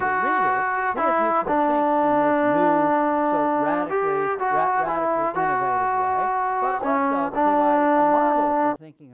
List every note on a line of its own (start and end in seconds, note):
0.00 0.96 F#4
0.96 1.45 E4
1.47 3.89 D4
3.89 4.38 G4
4.39 4.86 F#4
4.86 5.35 E4
5.35 6.81 F#4
6.83 7.31 C#4
7.34 8.76 D4